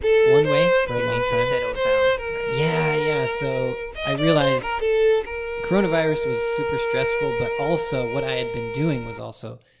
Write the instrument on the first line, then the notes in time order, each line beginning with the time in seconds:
violin
0.02 A4
0.44 C5
0.86 B4
1.75 C5
2.17 A#4
3.95 D#5
4.17 D5
4.38 C5
4.62 A#4
4.80 A4
5.25 A#4